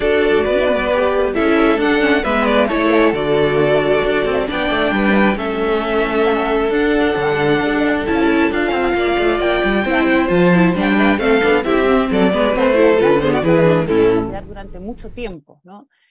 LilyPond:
<<
  \new Staff \with { instrumentName = "violin" } { \time 4/4 \tempo 4 = 134 d''2. e''4 | fis''4 e''8 d''8 cis''4 d''4~ | d''2 g''2 | e''2. fis''4~ |
fis''2 a''4 f''4~ | f''4 g''2 a''4 | g''4 f''4 e''4 d''4 | c''4 b'8 c''16 d''16 b'4 a'4 | }
  \new Staff \with { instrumentName = "violin" } { \time 4/4 a'4 b'2 a'4~ | a'4 b'4 a'2~ | a'2 d''4 b'4 | a'1~ |
a'1 | d''2 c''2~ | c''8 b'8 a'4 g'4 a'8 b'8~ | b'8 a'4 gis'16 fis'16 gis'4 e'4 | }
  \new Staff \with { instrumentName = "viola" } { \time 4/4 fis'2 g'4 e'4 | d'8 cis'8 b4 e'4 fis'4~ | fis'2 d'2 | cis'2. d'4~ |
d'2 e'4 f'4~ | f'2 e'4 f'8 e'8 | d'4 c'8 d'8 e'8 c'4 b8 | c'8 e'8 f'8 b8 e'8 d'8 cis'4 | }
  \new Staff \with { instrumentName = "cello" } { \time 4/4 d'4 b2 cis'4 | d'4 gis4 a4 d4~ | d4 d'8 c'8 b8 a8 g4 | a2. d'4 |
d4 d'4 cis'4 d'8 c'8 | ais8 a8 ais8 g8 c'4 f4 | g4 a8 b8 c'4 fis8 gis8 | a4 d4 e4 a,4 | }
>>